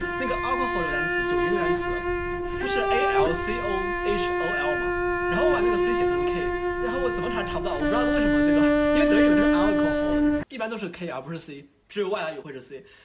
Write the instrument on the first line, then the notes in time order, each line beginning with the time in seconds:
cello
0.01 F4
2.61 G4
3.26 F4
7.80 D4